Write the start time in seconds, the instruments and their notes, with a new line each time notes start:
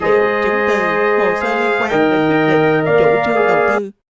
0.00 tuba G#3, trombone G#4, horn C5, trumpet D#5
1.40 trumpet F5
1.88 tuba D#3, trombone A#4, horn D#5, trumpet G5
2.85 tuba A#3, horn D5, trumpet F5
3.35 trombone G#4